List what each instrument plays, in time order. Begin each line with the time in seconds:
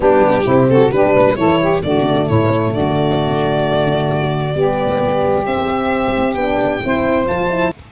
0.00 tuba G3, horn B3, saxophone D4, violin G4
0.44 tuba C3, horn C4, saxophone E4
0.69 saxophone F#4, violin A4
0.90 tuba G3, horn D4, saxophone G4, violin B4
1.15 saxophone B4
1.35 tuba E3, horn E4, saxophone A4, violin C#5
1.60 saxophone G4
1.82 tuba D3, horn A3, saxophone F#4, violin D5
2.26 tuba A2, saxophone E4, violin C#5
2.72 tuba D3, saxophone F#4, violin D5
4.54 tuba G3, horn B3, saxophone G4
5.45 horn C4, tuba C4, violin E5
6.34 tuba B3, horn D4, violin G5
6.82 tuba C4, horn E4, saxophone C5
7.26 tuba F3, horn F4, violin A5
7.50 horn E4